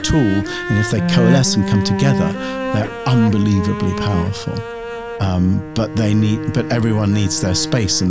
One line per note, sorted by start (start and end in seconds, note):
0.00 0.45 D#4
0.45 0.92 F4
0.95 1.42 F3
1.42 2.33 G3
2.33 2.81 C4
2.86 3.31 A#3
3.31 4.26 G#3
4.26 5.21 A#3
5.23 8.08 D#3